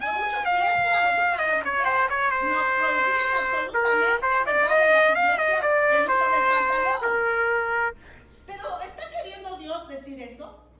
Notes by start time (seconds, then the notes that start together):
0.00 G#5
0.45 F5
1.38 D#5
1.64 C#5
1.85 C5
2.09 C#5
2.31 C5
3.73 A#4
4.22 C5
4.45 D5
4.68 D#5
5.15 F5
5.38 D#5
5.61 D5
6.07 C5
7.01 A#4